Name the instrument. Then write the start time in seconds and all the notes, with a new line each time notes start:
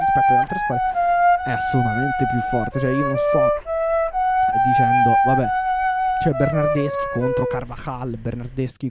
flute
0.00 G5
0.48 G#5
0.70 F#5
0.94 F5
1.37 F#5
2.72 C#5
3.13 D5
3.65 E5
4.11 F#5
4.52 G5
5.40 F#5
6.32 E5
6.53 D5
6.75 C#5
7.19 B4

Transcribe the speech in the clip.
rispetto delle altre squadre, è assolutamente più forte. Cioè io non sto dicendo, vabbè, cioè Bernardeschi contro Carvajal, Bernardeschi